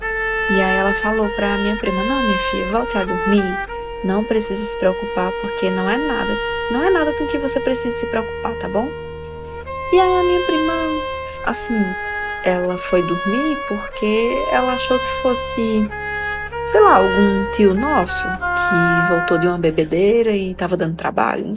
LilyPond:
\new Staff \with { instrumentName = "oboe" } { \time 4/4 \tempo 4 = 98 a'2 ais'4 c''4~ | c''8 ais'8 a'8 g'8 ais'2~ | ais'1~ | ais'2.~ ais'8. c''16~ |
c''2~ c''8. gis'4~ gis'16~ | gis'8. cis''2 c''4~ c''16~ | c''2 gis'4 ais'4~ | ais'4 gis'8 fis'8 f'2 | }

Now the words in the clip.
E aí ela falou pra minha prima: Não, minha filha, volte a dormir. Não precisa se preocupar, porque não é nada. Não é nada com que você precisa se preocupar, tá bom? E aí a minha prima, assim, ela foi dormir porque ela achou que fosse sei lá, algum tio nosso que voltou de uma bebedeira e estava dando trabalho, não